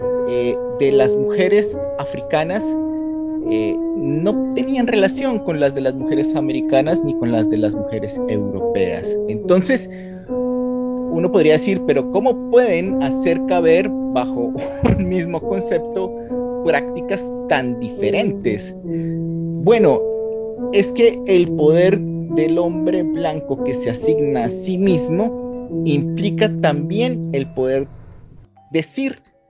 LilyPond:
\new Staff \with { instrumentName = "tuba" } { \time 4/4 \tempo 4 = 70 b4 gis4 cis'4 dis'4 | e'4 c'4 cis'4 dis'4 | e'8 dis'8 cis'8 b8 ais8 gis8 fis4 | b2. c'4~ |
c'4 cis'4 ais4 b4~ | b4 g8 fis8 e4 a4 | b4 e4 e'8 dis'8 cis'8 b8 | a8 fis8 b4 e2 | }